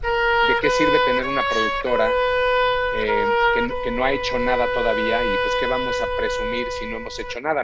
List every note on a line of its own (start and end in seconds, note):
0.03 0.62 A#4
0.62 1.22 B4
1.22 1.83 C#5
1.85 3.07 B4
3.07 3.68 A#4
3.68 7.36 B4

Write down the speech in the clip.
de qué sirve tener una productora eh, que, no ha hecho nada todavía y pues qué vamos a presumir si no hemos hecho nada.